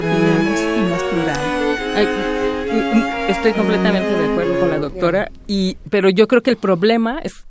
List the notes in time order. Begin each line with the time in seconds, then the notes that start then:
0.00 E3 E4 G#4 G#5
0.44 A3 C#5
0.89 A#3 F#4 F#5
1.12 E4
1.31 B3 D4
1.38 B4
1.58 A4
1.78 C4 D#4 G#4
2.65 C#4 F5
3.10 A#3 A#4
3.52 F#3 D#5
3.96 G#3 C4 G#4
4.40 C#3 F4 C#5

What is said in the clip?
opiniones y más plural. Ay, estoy completamente de acuerdo con la doctora, y pero yo creo que el problema es,